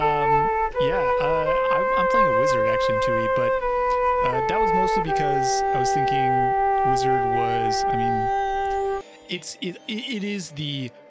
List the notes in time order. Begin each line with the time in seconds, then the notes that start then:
0.00 A4
0.74 B4
1.45 C5
3.60 B4
4.32 A4
5.06 G4